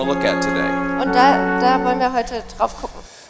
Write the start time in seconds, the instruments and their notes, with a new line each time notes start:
0.00 bassoon F3, clarinet C#4, oboe G#4, flute C#5
1.04 bassoon F#3, oboe F#4, flute A4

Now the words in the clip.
to look at today. Und da, da wollen wir heute drauf gucken.